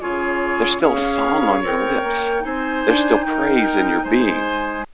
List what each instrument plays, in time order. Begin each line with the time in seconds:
0.00 bassoon C#3, clarinet F4, oboe G#4, flute C#5
0.79 bassoon C#4, clarinet G#4, oboe C#5, flute F5
1.63 bassoon C4, clarinet A#4, flute G5
2.03 bassoon A#3
2.41 bassoon C4, clarinet D#4, oboe C5, flute G#5
2.85 bassoon D4
3.23 bassoon D#4, oboe A#4, flute G5
4.03 bassoon G#3, oboe C5, flute G#5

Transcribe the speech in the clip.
There's still a song on your lips. There's still praise in your being.